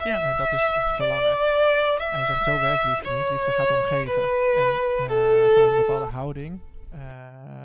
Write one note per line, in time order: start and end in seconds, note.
0.00 1.00 E5
1.00 1.99 D5
1.99 3.00 E5
3.04 4.05 C#5
4.06 5.08 B4
5.08 6.10 A4